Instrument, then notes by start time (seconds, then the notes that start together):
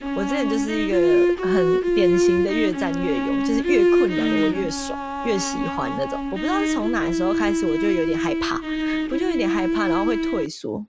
viola
0.01 C#4
0.68 D#4
0.90 F4
1.38 F#4
1.82 F4
2.48 D#4
2.73 C#4
3.64 F4
4.08 D#4
4.53 C#4
6.35 D#4
6.82 E4
8.62 D#4
9.11 E4